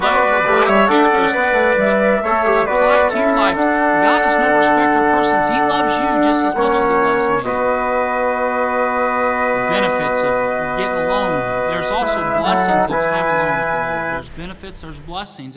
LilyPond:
<<
  \new Staff \with { instrumentName = "flute" } { \time 4/4 \tempo 4 = 135 d''4. e''8 fis''2 | e''2 d''4 e''4 | fis''1~ | fis''1~ |
fis''8. dis''2.~ dis''16~ | dis''1~ | dis''2. e''4 | fis''4 gis''2. | }
  \new Staff \with { instrumentName = "trumpet" } { \time 4/4 b'4. cis''8 d''2~ | d''4 cis''4 b'4 a'4~ | a'1~ | a'2~ a'8. cis''4~ cis''16~ |
cis''8. b'2.~ b'16~ | b'1~ | b'1 | a'4 b'2. | }
  \new Staff \with { instrumentName = "trombone" } { \time 4/4 fis'4 g'4 a'4 b'4~ | b'4 a'8 g'8 fis'4 e'4 | d'1~ | d'2~ d'8. cis'4~ cis'16~ |
cis'8. fis'2.~ fis'16~ | fis'1~ | fis'2. e'4~ | e'8 dis'8 e'2. | }
  \new Staff \with { instrumentName = "bassoon" } { \time 4/4 b4 a8 g8 d'8 cis'8 b8 a8 | g4 a4 b4 cis'4 | d'2 d2~ | d4.~ d16 d'4 ais4~ ais16~ |
ais8. b2.~ b16~ | b1~ | b2. gis4 | fis4 e2. | }
>>